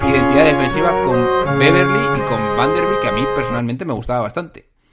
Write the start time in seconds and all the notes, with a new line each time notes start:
0.00 C#4 F4 G#4 C#5
0.70 F#3 F#4 A#4
1.09 C5 D#5
1.43 C#3 G#4 C#5 F5
2.14 G#3 C5 D#5